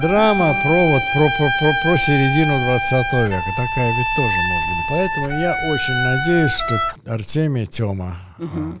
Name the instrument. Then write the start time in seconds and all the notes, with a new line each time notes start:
oboe
0.00 G5
3.30 A5
5.29 F#5
6.58 E5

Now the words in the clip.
драма про, вот, про, про, про, про середину 20 века. Такая ведь тоже может быть. Поэтому я очень надеюсь, что Артемий Тёма, угу.